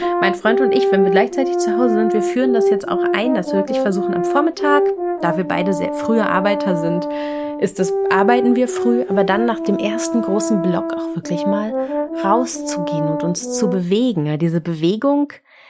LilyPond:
\new Staff \with { instrumentName = "horn" } { \time 4/4 \tempo 4 = 139 f'4 g'2 f'4~ | f'4. g'4 f'4 dis'8 | d'8 c'8 f'4. g'4 f'8 | dis'8 d'2.~ d'8~ |
d'2 g'2 | fis'4 g'8 f'8 e'2~ | e'2 d'4 c'8 d'8 | e'4 d'2 b4 | }